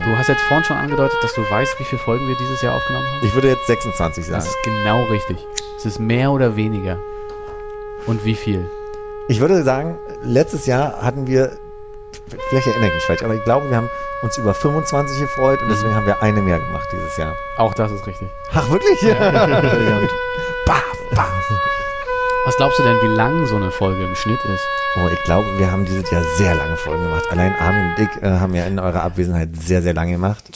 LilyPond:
\new Staff \with { instrumentName = "oboe" } { \time 4/4 \tempo 4 = 68 gis'4 ais'8 c''8 cis''2~ | cis''4 c''4 gis'2~ | gis'1~ | gis'2 c''4 cis''4~ |
cis''1~ | cis''4 b'2. | cis''4 b'2 cis''4~ | cis''4. b'4 ais'8 gis'4 | }